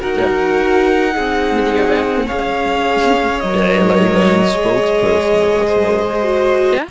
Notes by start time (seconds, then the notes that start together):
0.00 D#4 F#4 A#4 F#5
1.11 C4 D#4 G#4
2.26 G#4 C#5 F5
2.32 C#4
3.40 F#3 A#4 D#5
4.52 G#3 G#4
5.66 C5
6.23 F#4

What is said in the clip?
Ja. Øhm, men det kan jo være, at kronprinsen vil. Ja, eller en eller anden spokesperson eller sådan noget. Ja.